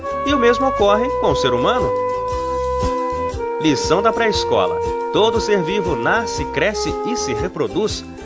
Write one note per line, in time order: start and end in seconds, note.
0.00 0.83 C#5
0.84 3.34 B4
3.35 6.67 A#4
6.67 7.48 G#4